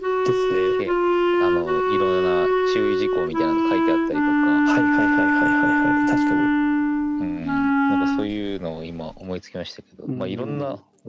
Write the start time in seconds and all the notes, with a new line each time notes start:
0.00 F#4
0.85 F4
1.64 F#4
3.31 E4
4.11 D4
7.44 C#4